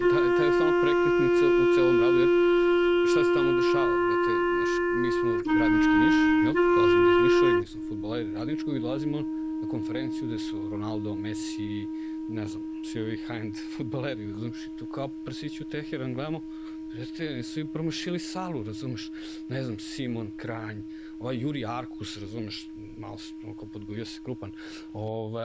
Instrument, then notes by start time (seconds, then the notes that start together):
clarinet
0.00 F4
5.45 D#4
6.53 F4
7.63 D#4